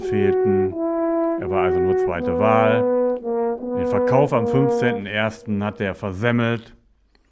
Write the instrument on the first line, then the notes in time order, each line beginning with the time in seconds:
horn
0.00 F#4
0.70 E4
1.40 F#4
2.13 B3
3.21 A#3
3.60 B3
4.30 A#3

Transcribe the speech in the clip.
fehlten, er war also nur zweite Wahl. Den Verkauf am 15.01. hat er versemmelt,